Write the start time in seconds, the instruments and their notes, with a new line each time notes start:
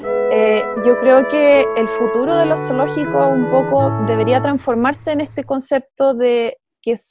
0.00 tuba G#3, trombone B3, horn B4, trumpet E5
0.76 trombone E4, trumpet D5
1.49 tuba A3, horn A4, trumpet C#5
2.22 tuba D3, trombone F#4
2.30 trumpet B4
2.99 tuba E3, trombone E4, horn G#4
3.39 trombone D4
3.75 tuba A2, trombone C#4, horn E4, trumpet A4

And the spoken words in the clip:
eh, yo creo que el futuro de los zoológicos un poco debería transformarse en este concepto de que